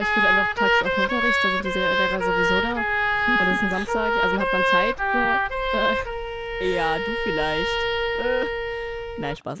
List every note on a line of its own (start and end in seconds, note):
0.00 0.55 G#4
0.56 0.84 A#4
0.84 1.08 C5
1.08 1.63 C#5
1.63 2.18 C5
2.19 2.74 A#4
2.75 3.85 G#4
3.87 4.39 A#4
4.39 4.94 C5
4.98 5.49 G4
5.49 6.05 C5
6.05 9.35 A#4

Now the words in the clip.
ich würde einfach Tag des offenen Unterrichts, da sind diese Lehrer sowieso da. Und es ist ein Samstag, also hat man Zeit. So. Äh, Ja, du vielleicht. Äh, nein, Spaß.